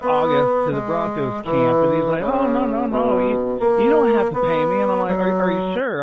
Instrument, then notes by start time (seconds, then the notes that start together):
bassoon
0.01 B3
0.71 G#3
1.44 E3
2.19 C#3
2.89 B2
3.59 A#3
4.33 B3
5.07 F#3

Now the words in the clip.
August to the Broncos camp? And he's like, oh, no, no, no, you, you don't have to pay me. And I'm like, are, are you sure?